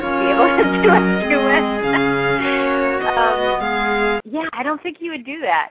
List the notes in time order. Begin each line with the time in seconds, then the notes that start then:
0.00 A#3 C#4 F4 C#5
0.61 F#3 A#4 D#5
1.20 G#3 C4 G#4
1.80 C#3 C#4 F5
2.39 A#3 F#4 C#5
2.99 B3 D#5
3.59 G#3 G#4 F5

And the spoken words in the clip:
be able to do a duet. um, yeah, I don't think he would do that.